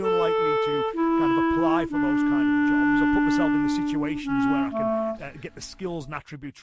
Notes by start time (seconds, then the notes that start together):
0.00 A4
0.93 E4
1.88 D4
4.23 C#4
4.69 A3